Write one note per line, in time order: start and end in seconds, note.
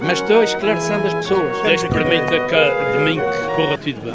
0.00 0.62 F#3
0.00 0.31 C#4
0.00 0.63 A#4
0.00 0.62 F#5
0.31 0.61 D#4
0.61 1.26 E3
0.61 1.24 E4
0.61 1.27 G#4
0.61 1.25 G#5
1.25 1.89 F#3
1.25 2.51 F#4
1.25 1.90 A#4
1.25 1.88 C#5
1.89 2.52 B3
1.89 3.14 B4
1.89 2.51 D#5
2.51 2.84 A#3
2.51 3.14 G#4
2.51 3.14 F5
2.84 3.16 G#3
3.14 3.76 A#3
3.14 3.76 F#4
3.14 3.76 C#5
3.14 3.48 F#5
3.48 3.76 A#5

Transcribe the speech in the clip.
Mas estou esclarecendo as pessoas. Deus permita que de mim que corra tudo bem.